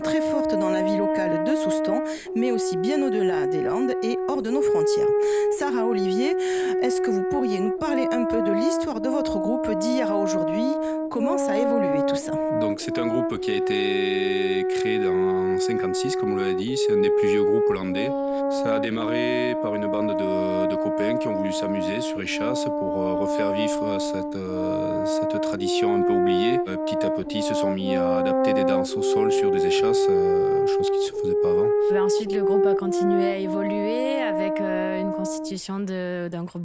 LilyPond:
\new Staff \with { instrumentName = "horn" } { \time 4/4 \tempo 4 = 54 dis'2 fis'2 | gis'4 fis'2 e'4 | dis'2 cis'4 dis'8 e'8 | fis'2. gis'4 |
cis'4 dis'2. | d'2 dis'4 f'4 | dis'8 d'8 c'4 g'2 | gis'4 g'8 f'8 dis'2 | }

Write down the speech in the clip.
très forte dans la vie locale de Souston, mais aussi bien au-delà des Landes et hors de nos frontières. Sarah Olivier, est-ce que vous pourriez nous parler un peu de l'histoire de votre groupe d'hier à aujourd'hui? Comment ça a évolué tout ça? Donc c'est un groupe qui a été créé en 56, comme on l'avait dit. C'est un des plus vieux groupes hollandais. Ça a démarré par une bande de, de copains qui ont voulu s'amuser sur échasse pour euh, refaire vivre cette, euh, cette tradition un peu oubliée. Euh, petit à petit, ils se sont mis à adapter des danses au sol sur des échasses, chose qui ne se faisait pas avant. Ben ensuite, le groupe a continué à évoluer avec une constitution d'un groupe